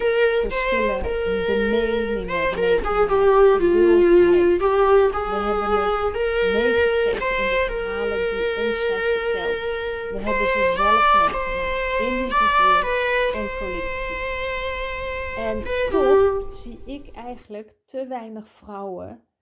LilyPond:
\new Staff \with { instrumentName = "viola" } { \time 4/4 \tempo 4 = 117 ais'4 c''4 ais'2~ | ais'8 c''8 ais'8 gis'8 g'4 f'4~ | f'4 g'4 gis'2 | ais'2 c''4 ais'4~ |
ais'1 | c''4 d''4 c''2 | d''4 b'4 c''2~ | c''2~ c''8 b'8 g'4 | }